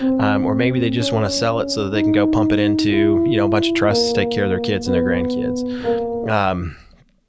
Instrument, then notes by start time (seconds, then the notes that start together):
tuba
0.00 C4
0.96 C#4
1.91 D#4
2.91 E4
3.88 A#3
4.86 B3
5.83 A#3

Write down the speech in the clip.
um, or maybe they just want to sell it so that they can go pump it into you know a bunch of trusts to take care of their kids and their grandkids. Um,